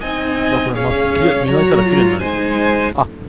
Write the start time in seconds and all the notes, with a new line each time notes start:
0.00 C4 D#4 D#5 G#5
0.71 C#4 G#4 C#5 F5
1.46 F#3 F#4 A#5
1.83 F4
2.18 G#3 D#4 C5 G#5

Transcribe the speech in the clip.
わこれまきれ磨いたら綺麗になりそう。あ